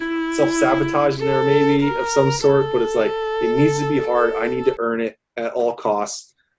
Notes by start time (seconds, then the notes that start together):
0.00 E4
1.19 A4
1.80 A#4
2.41 A4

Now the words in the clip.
self sabotage in there, maybe of some sort. But it's like it needs to be hard. I need to earn it at all costs.